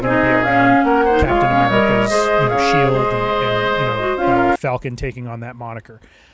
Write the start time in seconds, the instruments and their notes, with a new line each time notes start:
0.00 bassoon C4, clarinet D#4, oboe G#4, flute D#5
0.43 bassoon C#4, clarinet C#4, flute F5
0.83 bassoon A#3, oboe A#4, flute F#5
1.04 clarinet D#4, oboe C5
1.25 bassoon G#3, clarinet F4, oboe C#5, flute F5
1.47 clarinet C#4
1.68 bassoon G3, clarinet A#4, flute D#5
2.09 bassoon G#3, clarinet G#4, oboe C5
2.48 bassoon C#3, oboe C#5, flute F5
2.93 bassoon G#3, oboe C5, flute D#5
3.99 clarinet F#4
4.16 bassoon C#4, clarinet F4, flute F5
4.36 oboe A#4